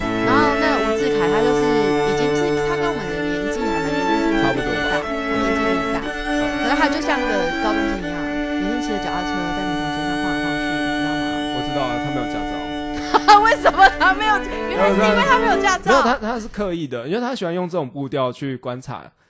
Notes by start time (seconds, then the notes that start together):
0.00 A2 C#4 A4 E5
0.49 A3
0.97 D3 D4 F#5
3.09 D4
3.55 C#4 E4 A5
3.85 D4
4.06 E4
4.31 G5
4.53 D4 F#5
5.02 A3 C#4 E5
6.02 D4 F#5
6.50 C#4
7.00 B3 B4 G5
7.50 C#4 E4 A4
8.00 D4 F#5
8.98 D3
13.76 D4
14.02 C#4
14.23 B3 B4
14.50 A3
14.76 G3 E5
15.24 A3 C#4 A4
15.49 G4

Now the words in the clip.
然后那吴志凯他就是已经是他跟我们的年纪还蛮接近，甚至比你大，他年纪比你大。可是他就像个高中生一样，每天骑着脚踏车在民雄街上晃来晃去，你知道吗？我知道，他没有驾照。为什么他没有？原来是因为他没有驾照。没有，他他是刻意的，因为他喜欢用这种步调去观察。